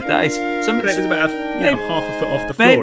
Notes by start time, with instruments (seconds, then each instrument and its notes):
0.00 tuba D4, horn F4, viola A#4, trumpet F5
0.86 tuba D#4, horn D#4, trumpet G5
1.30 horn D4
1.71 tuba G#3, horn D#4, viola C5, trumpet G#5